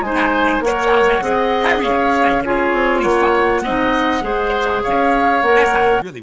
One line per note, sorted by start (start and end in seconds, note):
0.00 0.59 G#3
0.00 0.64 D#4
0.00 0.63 C5
0.00 0.62 G#5
0.59 1.20 A#3
0.59 1.22 A#4
0.59 1.23 C#5
0.59 1.82 F#5
1.21 1.81 C4
1.21 2.42 G#4
1.21 1.82 D#5
1.82 2.73 C#4
1.82 2.42 C#5
1.82 2.43 F5
2.44 3.64 F4
2.44 3.02 G#4
2.44 3.02 C#5
2.73 3.02 C4
3.02 3.62 A#3
3.02 3.62 C#5
3.02 4.82 F#5
3.63 4.23 C4
3.63 4.21 D#4
3.63 4.23 D#5
4.21 4.83 G#3
4.21 5.41 G#4
4.21 4.83 C5
4.82 5.42 C#4
4.82 6.02 C#5
4.82 5.42 F5
5.42 6.02 A#3
5.42 6.02 A#4
5.42 6.02 F#5